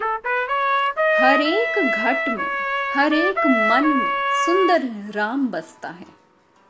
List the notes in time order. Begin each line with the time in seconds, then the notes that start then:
0.00 A4
0.24 B4
0.47 C#5
0.96 D#5
1.44 E5
2.37 C#5
3.10 D5
3.35 E5
3.82 C#5